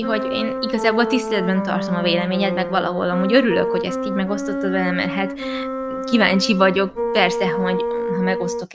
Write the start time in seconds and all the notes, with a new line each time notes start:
0.00 C4
0.75 A3
1.52 G3
2.28 F3
3.09 C4
3.48 A#3
3.85 C4
4.24 C#4
5.37 C4
6.95 A#3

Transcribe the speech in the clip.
hogy én igazából tiszteletben tartom a véleményed, meg valahol amúgy örülök, hogy ezt így megosztottad velem, mert hát kíváncsi vagyok, persze, hogy ha megosztok